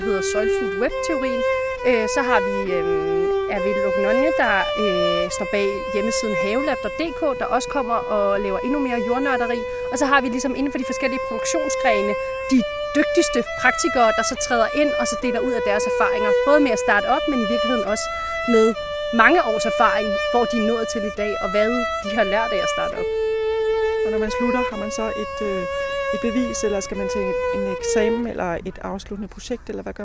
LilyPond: \new Staff \with { instrumentName = "violin" } { \time 4/4 \tempo 4 = 68 g'4 c''4 b'4 g'4 | c''4 d''4 c''2 | b'1~ | b'16 c''2 d''4 e''8.~ |
e''16 d''4 b'2 d''8.~ | d''16 e''4 d''2~ d''8. | e''4 d''4 a'4. b'8 | cis''2~ cis''8 b'4 ais'8 | }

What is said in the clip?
hedder soil food web-teorien. Øh, så har vi øh, Ervid Lugnonje, der øh, står bag hjemmesiden havelab.dk, der også kommer og laver endnu mere jordnørderi. Og så har vi ligesom inden for de forskellige produktionsgrene de dygtigste praktikere, der så træder ind og så deler ud af deres erfaringer. Både med at starte op, men i virkeligheden også med mange års erfaring, hvor de er nået til i dag, og hvad de har lært af at starte op. Og når man slutter, har man så et, øh, et bevis, eller skal man til en eksamen, eller et afsluttende projekt, eller hvad gør